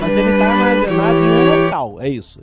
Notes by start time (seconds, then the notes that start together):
0.00 G3 D4 B4
0.88 E3 E4 G4 C#5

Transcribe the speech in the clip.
Mas ele tá armazenado em um local, é isso.